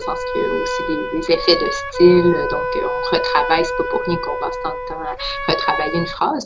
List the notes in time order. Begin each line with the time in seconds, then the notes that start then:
0.00 B4
1.33 C#5
1.93 B4
5.17 C#5